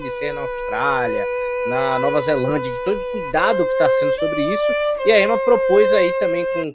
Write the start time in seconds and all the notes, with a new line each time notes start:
0.00 B4
3.35 C5
4.17 D5
4.98 C5